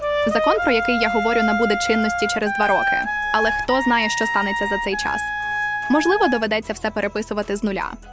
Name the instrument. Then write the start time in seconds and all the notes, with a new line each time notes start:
clarinet
0.00 D5
0.29 D#5
0.56 F5
2.44 G5
3.04 G#5
3.67 A#5
4.91 G#5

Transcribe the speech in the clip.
Закон, про який я говорю, набуде чинності через два роки. Але хто знає, що станеться за цей час? Можливо, доведеться все переписувати з нуля.